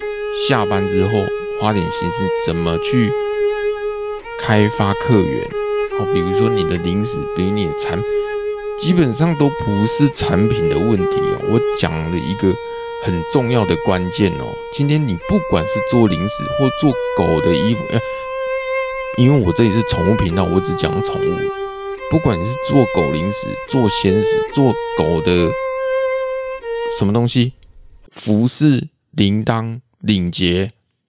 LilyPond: \new Staff \with { instrumentName = "violin" } { \time 4/4 \tempo 4 = 71 gis'2 ais'4 gis'4~ | gis'4 ais'4. gis'8 g'4 | gis'2. ais'4 | gis'4 g'8 gis'8 ais'2~ |
ais'2 c''4 d''4 | b'4 c''2 b'4 | g'2 c''2 | ais'8 a'8 ais'4 c''4. ais'8 | }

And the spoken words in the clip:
下班之后花点心思怎么去开发客源。好，比如说你的零食，比如你的产。基本上都不是产品的问题哦，我讲了一个很重要的关键哦。今天你不管是做零食或做狗的衣服，因为我这里是宠物频道，我只讲宠物。不管你是做狗零食、做鲜食、做狗的什么东西，服饰、铃铛、领结，